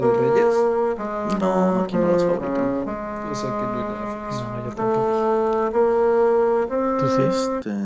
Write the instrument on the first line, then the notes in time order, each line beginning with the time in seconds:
bassoon
0.00 A#3
0.97 G#3
1.39 F#3
1.91 F3
2.38 C#3
2.85 G#3
4.76 A3
5.72 A#3
6.68 C4